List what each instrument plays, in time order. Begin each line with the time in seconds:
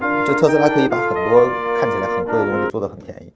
0.00 tuba D4, trombone F4, horn A#4, trumpet F5
0.44 trombone D#4, tuba D#4, trumpet G5
0.67 trombone D4
0.89 tuba F4, trombone F4, horn A4, trumpet F5
1.14 trumpet D#5
1.35 tuba A#3, horn A#4, trumpet D5
2.26 trombone D4, horn F4, trumpet A#4
2.50 tuba G#3, trombone C4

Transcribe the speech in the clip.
就特斯拉可以把很多看起来很贵的东西做得很便宜。